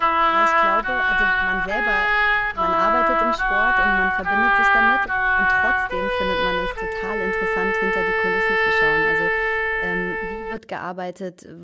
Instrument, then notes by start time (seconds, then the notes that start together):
oboe
0.00 E4
0.83 F#4
1.69 G#4
2.56 E4
3.37 F#4
4.24 G4
5.07 F#4
5.89 B4
6.76 A4